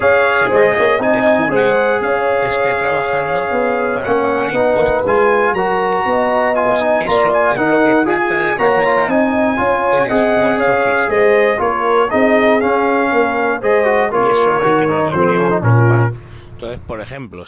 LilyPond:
<<
  \new Staff \with { instrumentName = "trumpet" } { \time 4/4 \tempo 4 = 119 f''4 dis''4 gis''4 fis''4 | f''1 | fis''2 gis''4 ais''4~ | ais''4 gis''4 ais''8 gis''8 fis''4 |
gis''4 ais''4 gis''2 | fis''4 f''4 dis''4 cis''4 | dis''4 f''2 dis''4 | cis''2 c''4 ais'4 | }
  \new Staff \with { instrumentName = "horn" } { \time 4/4 cis''4 c''8 cis''8 dis''4 c''4 | cis''1~ | cis''4 b'2 ais'4 | dis''2 d''4 ais'4 |
gis'4 cis''4 dis''4 cis''4 | dis''4 cis''4 c''4 ais'4 | gis'2 ais'4 c''4 | ais'2 a'4 f'4 | }
  \new Staff \with { instrumentName = "trombone" } { \time 4/4 gis'2 dis'4 gis'4~ | gis'1 | cis'4 dis'4 f'4 fis'4~ | fis'4 f'8 dis'8 f'4 dis'4 |
gis'4 fis'8 f'8 dis'4 f'4 | gis'2. f'4 | dis'4 cis'2 gis'8 fis'8 | f'4 fis'8 dis'8 c'8 cis'16 dis'16 cis'4 | }
  \new Staff \with { instrumentName = "tuba" } { \time 4/4 cis'4 gis8 ais8 c'4 gis4 | cis'2. b4 | ais4 b8 ais8 gis4 fis4 | b2 ais4 dis'4 |
f'4 ais4 c'4 cis'4 | c'4 cis'4 gis4 ais4 | c'4 cis'4 ais4 gis4 | ais4 dis4 f4 ais,4 | }
>>